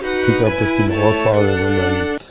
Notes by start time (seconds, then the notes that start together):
0.00 D#4 F#4 B4 F#5
0.43 E4 G#5
0.89 A3 C#5 A5
1.32 D4 A4 F#5